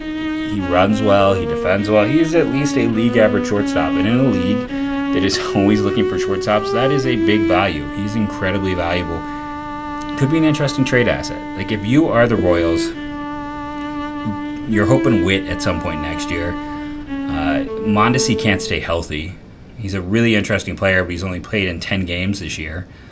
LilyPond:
\new Staff \with { instrumentName = "viola" } { \time 4/4 \tempo 4 = 102 dis'4 cis'8 c'8 ais4 dis'4 | cis'4 b4 cis'4 b4 | cis'4 fis'2 g'4 | e'4 d'2.~ |
d'1~ | d'4 e'4 d'2~ | d'4 e'4 d'2~ | d'4 cis'4 a2 | }